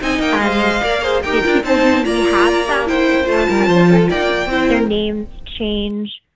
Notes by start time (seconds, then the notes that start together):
0.00 C4 D#4 D#5 G#5
0.19 A#3 G5
0.40 G#3 C5 F5
0.83 A#3 A#4 D5
1.02 G#4 C5
1.22 D#4 G4 A#4 G5
1.43 D4 F4
1.63 C4 D#4 C5 A5
2.03 A#3 F4 D5 A#5
2.66 G4
2.86 E4 C5 G5
3.24 A3 F4
3.31 A5
3.48 G3 A#4
3.67 F3 C5
3.90 A4
4.09 A#3 D5 G5
4.46 C4 E4 C5
4.70 A#4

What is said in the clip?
Um, the people who we have found in the archival record, their names change